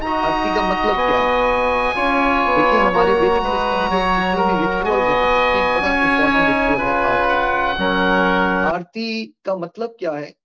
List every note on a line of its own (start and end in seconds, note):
0.00 0.95 D#4
0.00 1.94 F#4
0.00 1.95 D#5
0.00 0.97 A#5
0.95 1.91 B3
0.95 2.91 G#5
1.94 2.44 C#4
1.94 2.91 F4
1.94 3.40 C#5
2.44 2.92 B3
2.93 3.41 A#3
2.93 6.31 F#4
2.93 4.84 A#5
3.41 3.89 G#3
3.41 3.90 B4
3.89 4.86 F#3
3.89 4.36 C#5
4.36 4.84 A#4
4.84 5.79 B3
4.84 5.82 D#5
4.84 7.26 G#5
5.79 6.76 C#4
5.79 6.77 C#5
6.31 6.79 D#4
6.77 7.76 C#3
6.77 7.76 F4
6.77 7.74 B4
7.28 8.72 F#5
7.77 8.72 F#3
7.77 8.72 C#4
7.77 8.72 A#4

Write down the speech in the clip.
आरती का मतलब क्या है? देखिए, हमारे वैदिक सिस्टम के जितने भी रिचुअल्स है ना, उसमें एक बड़ा इंपॉर्टेंट रिचुअल है आरती। आरती का मतलब क्या है?